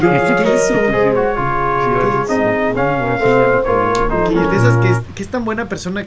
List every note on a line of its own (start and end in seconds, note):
0.00 0.44 F3
0.00 0.44 G#4
0.00 0.69 C#5
0.00 0.45 F5
0.44 0.90 F#3
0.44 0.89 A#4
0.44 1.13 D#5
0.69 0.91 A#4
0.91 1.37 G#3
0.91 1.14 G#4
0.91 1.36 C5
1.14 1.36 F#4
1.14 2.28 C#5
1.36 2.28 C#3
1.36 2.27 F4
1.36 2.97 G#4
2.28 2.74 C4
2.28 2.74 D#4
2.28 2.73 D#5
2.75 3.18 C#4
2.75 3.19 C#4
2.75 3.64 F5
2.97 3.19 A#4
3.18 3.64 A3
3.18 3.64 C4
3.18 3.87 C5
3.64 4.11 A#3
3.64 4.09 F4
3.64 4.09 C#5
3.88 4.09 A#4
4.09 4.55 F3
4.09 4.32 D#4
4.09 4.54 A4
4.09 4.32 C5
4.34 5.03 C#4
4.34 5.04 A#4
4.55 5.01 A#2
4.55 5.01 F4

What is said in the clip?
yo, pues, ¿qué hizo? Sí, ahora sí, y ahora sí ya la cagó, güey. Que, de esas que es, que es tan buena persona